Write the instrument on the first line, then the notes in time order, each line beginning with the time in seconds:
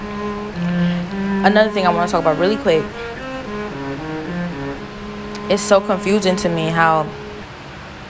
cello
0.00 G#3
0.54 F3
1.08 G3
1.61 G#3
2.12 C#4
2.65 G#3
2.90 A#3
3.18 C4
3.45 G#3
3.71 C#3
3.97 D#3
4.27 F3
4.51 C#3
4.76 G#3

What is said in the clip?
another thing I want to talk about really quick. It's so confusing to me how